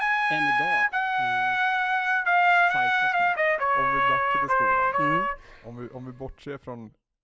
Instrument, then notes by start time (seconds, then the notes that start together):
trumpet
0.00 G#5
0.91 F#5
2.25 F5
2.69 F#5
3.13 F5
3.36 D#5
3.59 C#5
4.48 C5
4.92 C#5